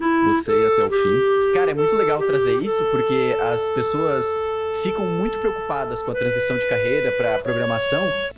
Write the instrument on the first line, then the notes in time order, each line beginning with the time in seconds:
clarinet
0.00 E4
0.45 A4
0.89 G4
1.74 A4
2.18 G4
2.63 A4
6.12 B4
7.44 C#5